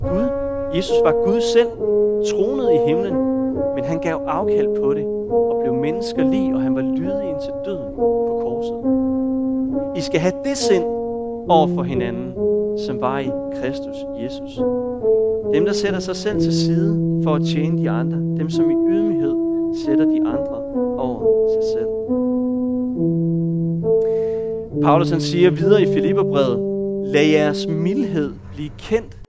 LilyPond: \new Staff \with { instrumentName = "tuba" } { \time 4/4 \tempo 4 = 68 cis'4 ais4 gis4 ais8 c'8 | cis'4 gis4 ais4 c'4 | cis'4 ais4 c'4 cis'4 | ais4 f8 fis8 gis4 cis'4~ |
cis'8 b8 a8 gis8 fis8 e4.~ | e4 e'4. dis'8 cis'8 b8 | a4 b4 e4 a4 | d4 g2. | }